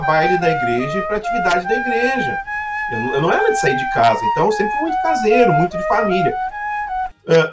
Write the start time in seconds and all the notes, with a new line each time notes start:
0.01 G5
0.40 F5
0.78 D#5
1.22 F5
1.63 G5
2.44 G#5
3.26 G5
4.04 A#5
4.49 G#5
4.86 F#5
5.29 F5
5.70 D#5
6.09 F5
6.29 F#5
6.50 G#5
6.87 F#5